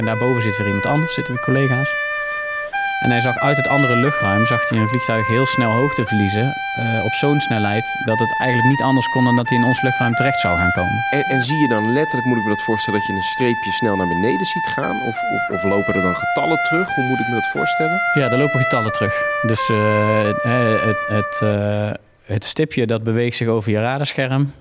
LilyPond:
\new Staff \with { instrumentName = "trumpet" } { \time 4/4 \tempo 4 = 89 b'2 d''2 | g''4 e''4 d''4 c''4~ | c''4 g''2. | a''4 ais''4 a''8 g''8 f''4 |
g''4 a''2.~ | a''2 g''8 f''8 e''4 | f''4 g''4 f''4 e''4 | d''4 c''4 d''2 | }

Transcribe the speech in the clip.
En daarboven zit weer iemand anders, zitten weer collega's. En hij zag uit het andere luchtruim zag hij een vliegtuig heel snel hoogte verliezen. Uh, op zo'n snelheid dat het eigenlijk niet anders kon dan dat hij in ons luchtruim terecht zou gaan komen. En, en zie je dan letterlijk, moet ik me dat voorstellen, dat je een streepje snel naar beneden ziet gaan? Of, of, of lopen er dan getallen terug? Hoe moet ik me dat voorstellen? Ja, er lopen getallen terug. Dus uh, het. het uh, het stipje dat beweegt zich over je radarscherm.